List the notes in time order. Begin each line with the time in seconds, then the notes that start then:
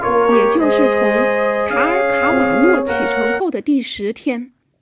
0.00 F4 A#4 C#5
0.06 A#3
0.30 G4
0.58 G#3 G#4 C5 D#5
1.69 C#4 C#5 F5
2.30 C4
2.86 A#3 A#4 F#5